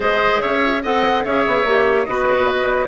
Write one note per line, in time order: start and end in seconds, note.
0.00 0.41 G#3
0.00 0.82 G#4
0.00 0.41 C5
0.00 0.41 D#5
0.41 0.84 C#4
0.41 0.82 C#5
0.41 0.82 E5
0.82 1.25 C4
0.82 1.25 A4
0.82 1.24 D#5
0.82 1.24 F#5
1.24 1.46 C#4
1.24 1.66 G#4
1.24 2.07 C#5
1.24 2.04 E5
1.46 1.64 B3
1.64 2.06 A#3
1.64 2.07 G4
2.04 2.86 B3
2.04 2.86 F#4
2.04 2.86 B4
2.04 2.86 D#5